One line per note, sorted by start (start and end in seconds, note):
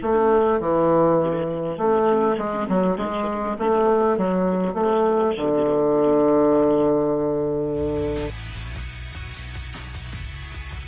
0.02 0.60 A3
0.60 1.77 E3
1.77 2.37 A3
2.37 2.67 G#3
2.68 2.97 F#3
2.97 3.56 G#3
3.58 4.17 A3
4.17 4.74 F#3
4.74 5.33 A3
5.36 8.30 D3